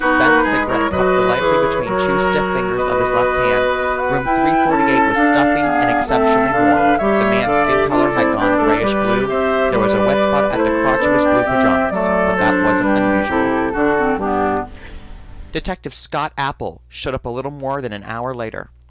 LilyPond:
<<
  \new Staff \with { instrumentName = "flute" } { \time 4/4 \tempo 4 = 131 b'4. cis''8 dis''4 cis''4~ | cis''2 dis''2~ | dis''8. fis''8 g''4 a''4 f''8.~ | f''4~ f''16 e''4 f''4 e''8.~ |
e''16 f''8 e''8 d''2~ d''8.~ | d''16 e''4 d''4.~ d''16 c''4 | d''4 e''4 d''4 c''4 | b'4 a'2 g'4 | }
  \new Staff \with { instrumentName = "oboe" } { \time 4/4 fis'4 gis'8 ais'8 b'2 | ais'2 b'2~ | b'2~ b'16 a'4.~ a'16~ | a'16 gis'4 a'4. b'8 cis''8.~ |
cis''16 d''4 a'4 g'8 a'8 b'8.~ | b'16 c''4 b'2 a'8.~ | a'8 g'4. a'2 | g'2 fis'4 d'4 | }
  \new Staff \with { instrumentName = "clarinet" } { \time 4/4 dis'4. e'8 fis'4 gis'4 | fis'1~ | fis'4~ fis'16 e'2 d'8.~ | d'16 b4 c'4 d'4 g'8.~ |
g'16 a'8 g'8 f'8 e'8 d'4 g'8.~ | g'2. e'4 | d'4 c'4 a4 d'4~ | d'4 e'4 d'8 c'8 b4 | }
  \new Staff \with { instrumentName = "bassoon" } { \time 4/4 b8 ais8 gis4 fis4 e4 | fis2 b2~ | b4~ b16 e'4 cis'4 d'8.~ | d'4~ d'16 a4 d4 g8.~ |
g16 d4 d'8 c'8 b8 a8 g8.~ | g16 c'4 g4.~ g16 a4 | b4 c'4 fis2 | g4 c4 d4 g,4 | }
>>